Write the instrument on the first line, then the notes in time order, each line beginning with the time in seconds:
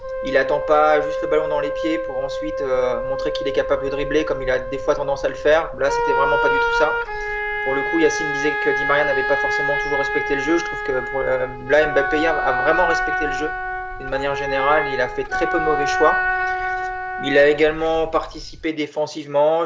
oboe
0.00 C5
5.87 A#4
7.06 G#4
11.78 F#4
14.11 G#4
15.29 F#4